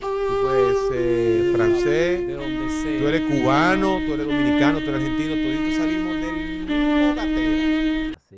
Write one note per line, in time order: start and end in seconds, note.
0.02 0.95 G4
0.95 2.38 F4
2.39 4.28 D#4
4.28 4.76 D4
4.76 6.67 D#4
6.68 7.16 D4
7.16 8.11 D#4